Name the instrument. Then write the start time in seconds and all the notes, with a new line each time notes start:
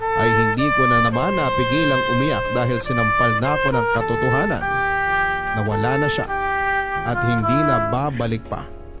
oboe
0.00 A4
0.57 D5
1.12 C5
2.84 D5
3.43 C5
3.71 A#4
3.99 A4
4.59 G4
5.70 A4
6.27 G4
7.13 F4
7.41 E4